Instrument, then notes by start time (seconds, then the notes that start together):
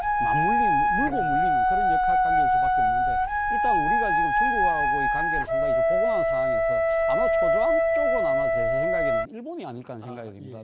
flute
0.00 G#5
1.10 F#5
3.26 G#5
5.46 E5